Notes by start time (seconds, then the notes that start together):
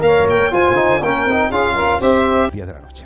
0.00 A#3 A#4 C#5 F5
0.29 G5
0.50 F4 C5 G#5
0.75 D#4
1.00 A#3 C#4 A#4 G5
1.24 C4 D#4
1.48 C#4 F4 G#4 F5
1.74 A#4
1.98 C4 G4 C5 E5